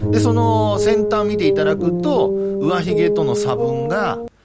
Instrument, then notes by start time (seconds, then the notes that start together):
tuba
0.00 G#2
0.73 G#3
1.41 G3
1.80 F3
2.14 G3
2.87 G#3
3.57 A#3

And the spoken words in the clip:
で、その先端見ていただくと、上髭との差分が、